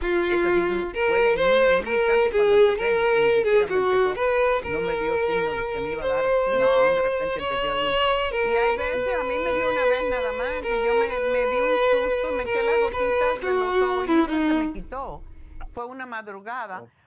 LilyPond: \new Staff \with { instrumentName = "violin" } { \time 4/4 \tempo 4 = 130 f'2 ais'4 c''4 | ais'4 gis'4 ais'4. gis'8 | fis'4 b'4 ais'2~ | ais'4 c''2. |
cis''2 ais'4 b'4~ | b'2. ais'4 | b'2. ais'4 | b'4 fis'4. e'8 dis'4 | }